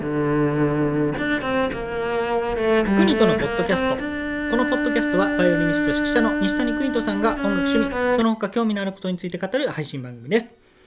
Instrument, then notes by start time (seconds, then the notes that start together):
cello
0.00 D3
1.18 D4
1.41 C4
1.72 A#3
2.57 A3
2.86 G3
3.10 A3
3.41 A#3
3.69 C4
3.99 D4
7.37 C#4
7.91 B3